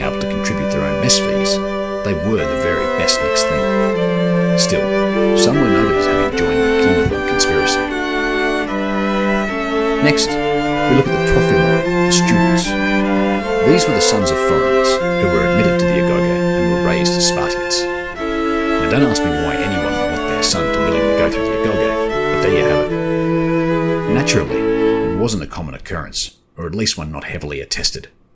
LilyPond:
<<
  \new Staff \with { instrumentName = "violin" } { \time 4/4 \tempo 4 = 76 d''2. e''4~ | e''4 d''2 e''4 | fis''4 g''4 fis''4 e''4~ | e''4 f''4 g''4 a''4 |
g''8 f''4. e''4 f''4 | a''2. e''4 | fis''2 e''8 d''8 cis''4 | e''8 d''8 b'2 a'4 | }
  \new Staff \with { instrumentName = "violin" } { \time 4/4 b'2. c''4~ | c''2 b'8 a'8 g'4 | a'4 g'4 fis'4 b'4 | a'4. b'8 c''2 |
b'4 c''2.~ | c''2. a'4~ | a'4 d''8 cis''8 b'4 a'4~ | a'2 gis'4 e'4 | }
  \new Staff \with { instrumentName = "viola" } { \time 4/4 g'1 | a'2 g'8 f'8 e'8 d'8 | c'4 d'2. | cis'4 d'4 g'4 f'8 e'8 |
d'4 a'4 g'4 f'4~ | f'2. e'4 | d'2 e'2 | fis'4 e'4. d'8 cis'4 | }
  \new Staff \with { instrumentName = "cello" } { \time 4/4 g2. c'8 b8 | a8 g8 f4 g4 c'8 b8 | a4 b4 a4 g4 | a4 d4 e4 f4 |
g4 a8 b8 c'4 f4~ | f2 f'4 cis'4 | d'8 cis'8 b8 a8 gis4 a4 | d4 e2 a,4 | }
>>